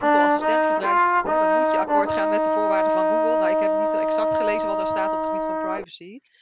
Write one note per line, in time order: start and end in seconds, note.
0.01 0.40 D4
0.40 0.82 D#4
0.83 1.25 F4
1.27 1.88 D#4
1.88 2.06 D4
2.06 5.81 D#4